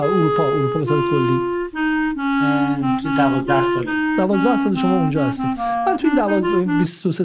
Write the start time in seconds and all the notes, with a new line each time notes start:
0.00 G#4
0.84 F4
1.72 D#4
2.15 C#4
2.79 C4
3.01 C#4
3.44 F4
3.83 D#4
4.29 C#4
4.72 C4
5.12 C#4
5.35 C4
5.55 A#3
6.01 D4
6.24 D#4
6.41 F4
6.64 D4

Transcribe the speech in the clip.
اروپا اروپا به صورت کلی. دوازده ساله. دوازده سال شما اونجا هستین من تو این دوازده 23